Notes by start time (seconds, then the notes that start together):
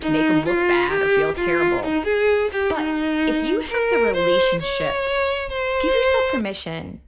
0.02 D#4
0.45 F4
0.89 G4
1.36 F4
1.83 D#4
2.04 G#4
2.52 G4
2.74 D#4
3.69 A#4
4.13 C5
4.60 C#5
5.49 C5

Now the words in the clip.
to make them look bad or feel terrible. But if you have the relationship, give yourself permission